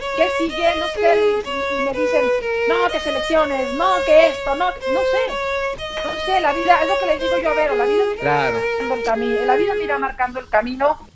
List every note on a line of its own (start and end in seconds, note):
0.00 0.48 C#5
0.49 0.95 D#5
0.95 1.43 G#4
1.44 1.92 C#5
1.93 2.41 B4
2.41 2.88 A#4
2.88 3.36 D#5
3.36 4.80 C#5
4.80 5.28 C5
5.28 5.76 C#5
5.78 6.47 D#5
6.47 7.18 C#5
7.18 7.42 C5
7.43 7.67 A#4
7.68 8.16 G#4
8.16 9.12 A#4
9.12 10.08 G#4